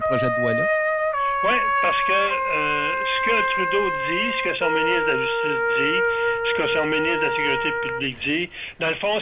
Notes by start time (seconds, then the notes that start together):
0.00 D#5
1.13 C#5
2.29 C5
4.60 A#4